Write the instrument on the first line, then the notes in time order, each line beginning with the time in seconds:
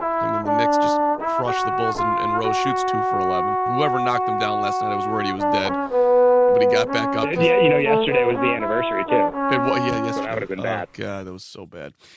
trombone
0.00 E4
0.45 D4
1.20 E4
1.46 F#4
1.97 F4
2.43 F#4
5.38 D4
5.67 C#4
5.89 B3
6.86 C#4
7.34 B3
7.83 A3
8.08 B3
8.34 C#4
8.59 E4
9.07 D4
9.32 C#4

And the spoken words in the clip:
I mean, the Knicks just crushed the Bulls, and, and Rose shoots two for eleven. Whoever knocked him down last night, I was worried he was dead, but he got back up. Yeah, you know, yesterday was the anniversary too. It, was, yeah, yesterday. That would've been oh, bad. God, that was so bad.